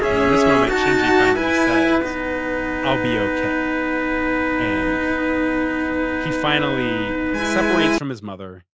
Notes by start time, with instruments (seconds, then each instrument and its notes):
0.00 cello C#4, trumpet G#4, violin E5
0.67 cello D#4 F#4, trumpet F#4, violin A5
1.34 cello E4, trumpet B4, violin G#5
2.01 cello B3 D#4, violin F#5
7.32 cello G#3 E4, violin G#5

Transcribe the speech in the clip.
And in this moment Shinji finally says I'll be okay. And he finally separates from his mother.